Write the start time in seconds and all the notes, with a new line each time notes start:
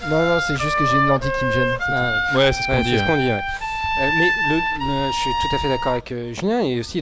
0.00 F5
0.58 D5
1.21 C5
1.79 F5
2.40 G5
3.60 A5
4.79 A#5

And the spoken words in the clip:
Non, non, c'est juste que j'ai une lentille qui me gêne. Ah. Ouais, c'est ce qu'on Ouais, dit. Euh, mais le, le- je suis tout à fait d'accord avec euh, Julien et aussi